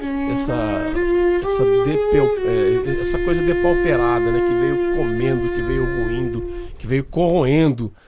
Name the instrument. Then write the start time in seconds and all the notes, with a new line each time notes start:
viola
0.00 C#4
0.47 D#4
0.95 F4
1.42 G4
1.89 G#4
2.36 F#4
2.85 F4